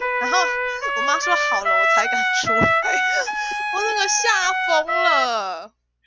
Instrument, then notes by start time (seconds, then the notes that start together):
trumpet
0.00 B4
0.81 C#5
1.21 D5
1.64 E5
2.03 F#5
2.45 E5
2.82 F#5
3.25 G#5
4.42 F#5
4.87 E5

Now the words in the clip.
然后我妈说好了，我才敢出来，我那个吓疯了，